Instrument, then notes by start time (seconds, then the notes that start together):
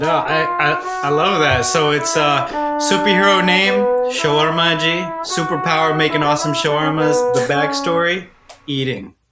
trombone
0.00 D#4
0.28 F4
0.83 F#4
1.95 E4
2.52 D4
3.63 B3
4.17 E4
5.29 F#4
6.09 E4
6.25 D4
6.38 E4
6.67 D4
6.81 C#4
6.97 B3
7.49 C#4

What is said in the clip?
No, I, I, I love that. So it's a superhero name, Shawarmaji, superpower, making awesome shawarmas, the backstory eating.